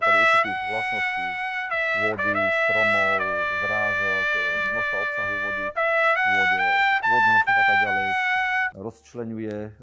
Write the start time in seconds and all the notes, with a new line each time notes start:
0.01 E5
0.44 F#5
1.70 E5
2.18 D5
2.34 E5
3.19 D5
5.75 E5
6.16 F#5
6.58 G5
7.02 A5
7.46 G5
7.85 F#5